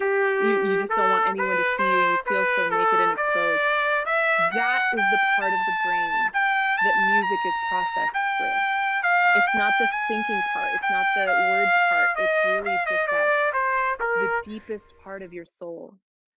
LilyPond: \new Staff \with { instrumentName = "trumpet" } { \time 4/4 \tempo 4 = 133 g'2 a'4 b'4 | c''4 b'4 a'4 d''4~ | d''4 e''4 fis''4 g''4 | a''2 g''4 a''4 |
ais''2 g''2 | f''4 g''4 gis''2 | g''4 f''2 dis''4 | f''8 dis''8 d''4 c''4 ais'4 | }